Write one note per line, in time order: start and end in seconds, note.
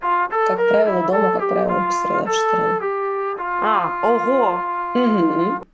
0.02 0.30 F4
0.31 0.57 A4
0.57 0.85 A#4
0.86 1.12 E4
1.12 1.39 A4
1.39 1.67 G4
1.68 2.25 F4
2.26 2.80 A4
2.80 3.36 G4
3.37 5.61 F4